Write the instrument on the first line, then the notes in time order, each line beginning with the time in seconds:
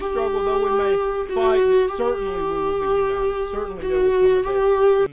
viola
0.00 G4
1.29 F#4
1.88 G4
3.82 F#4
4.43 G4